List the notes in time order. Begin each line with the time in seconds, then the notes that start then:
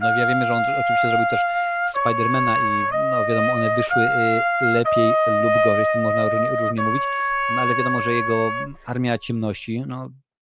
0.00 F5
1.94 C#5
2.90 D#5
3.89 F5
4.84 D#5
6.77 C#5